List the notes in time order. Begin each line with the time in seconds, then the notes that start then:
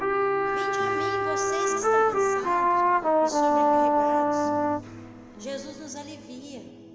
0.00 G4
1.82 A4
2.13 G4
2.44 F4
3.02 D#4
3.31 D4